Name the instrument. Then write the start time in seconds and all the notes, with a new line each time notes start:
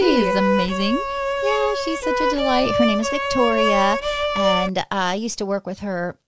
violin
0.00 B4
0.68 C#5
2.02 B4
2.38 D5
3.01 C#5
4.01 D5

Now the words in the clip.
she is amazing. Yeah, she's such a delight. Her name is Victoria, and I used to work with her.